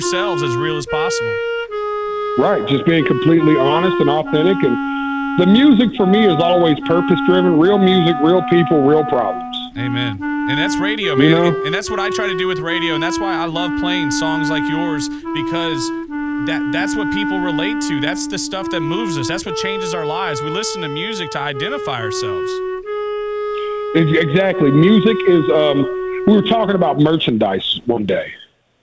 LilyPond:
\new Staff \with { instrumentName = "clarinet" } { \time 4/4 \tempo 4 = 71 f'4 ais'4 gis'4. fis'8 | f'4 cis'2 b4 | cis'4 b2~ b8 cis'8 | d'4 g'4 fis'4 e'4 |
d'2 e'4 d'4~ | d'2 e'4 a'4~ | a'4. gis'8 fis'4 gis'4~ | gis'4 fis'2. | }